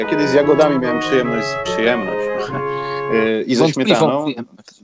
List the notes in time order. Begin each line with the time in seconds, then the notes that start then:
0.00 G#3 D#4 G#4 B4
0.22 F#3
0.39 E3 E4 C#5
0.80 D#3 F#4 A#4 D#5
1.03 C5
1.20 C#3 G#4 C#5 E5
1.64 F#3 A4 D#5
1.84 F#4
2.05 G#3 D#4 C5
2.27 G#4
2.37 F#4
2.45 C#3 F4 G#4 C#5